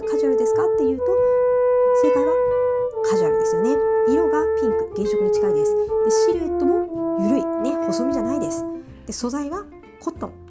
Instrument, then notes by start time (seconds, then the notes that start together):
horn
0.00 A4
0.97 B4
2.92 A4
4.90 G#4
5.87 A4
6.38 F4
6.87 E4